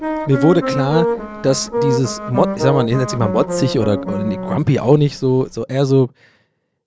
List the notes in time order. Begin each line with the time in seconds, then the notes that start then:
0.00 D#4
0.29 C#4
0.60 C4
0.88 A#3
1.16 G#3
1.71 A#3
2.03 G#3
2.33 G3
2.57 D#3
2.91 G#3
3.19 F#3
3.46 F3
3.77 C#3
4.04 F#3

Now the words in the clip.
mir wurde klar, dass dieses Mod, ich sag mal, nennt sich mal motzig oder, oder nee, grumpy auch nicht so, so eher so